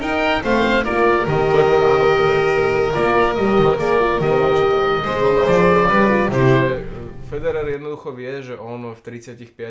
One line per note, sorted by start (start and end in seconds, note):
0.00 0.42 D#4
0.00 0.42 A#4
0.00 0.43 G5
0.42 0.84 A3
0.42 0.84 C4
0.42 0.83 C5
0.42 0.84 F5
0.83 1.26 A#3
0.83 1.26 F4
0.83 5.03 A#4
0.83 1.26 D5
1.26 2.95 D#3
1.26 2.93 G4
1.26 2.93 D#5
2.93 3.37 A#3
2.93 3.35 F4
2.93 3.34 D5
3.34 3.58 G3
3.34 3.78 G4
3.34 3.76 D#5
3.58 3.78 D#3
3.78 4.19 A#3
3.78 3.99 G#4
3.78 4.21 D5
3.99 4.19 F4
4.19 5.03 D#3
4.19 5.03 G4
4.19 5.46 D#5
5.04 5.46 G#3
5.04 5.88 G#4
5.04 5.88 C5
5.46 5.88 F3
5.46 6.30 D5
5.88 6.28 G3
5.88 6.08 G4
5.88 6.30 B4
6.08 6.29 F4
6.28 6.70 C3
6.28 6.72 E4
6.28 6.74 G4
6.28 6.74 C5